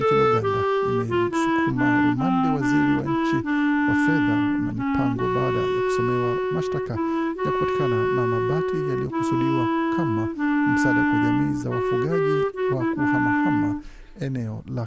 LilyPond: \new Staff \with { instrumentName = "clarinet" } { \time 4/4 \tempo 4 = 139 a'4 g'4. f'8 e'4 | d'4 c'4 d'4 e'4 | d'2. cis'4 | fis'1 |
e'4 fis'2.~ | fis'4 e'2. | d'2. fis'4 | g'4 fis'8 e'8 d'2 | }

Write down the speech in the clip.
nchini Uganda imemsukuma rumande waziri wa nchi wa fedha na mipango baada ya kusomewa mashtaka ya kupatikana na mabati yaliyokusudiwa kama msaada kwa jamii za wafugaji wa kuhamahama eneo la